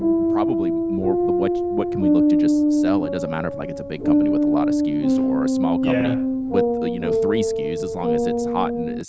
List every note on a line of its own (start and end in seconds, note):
0.00 1.00 E4
1.02 1.99 F4
1.99 2.99 D4
2.99 3.99 C#4
4.03 5.01 D4
5.01 6.50 C4
6.50 7.00 A#3
7.01 8.01 A3
8.01 9.01 A#3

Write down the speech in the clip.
probably more the what what can we look to just sell it doesn't matter if like it's a big company with a lot of SKUs or a small company yeah. with you know three SKUs as long as it's hot and is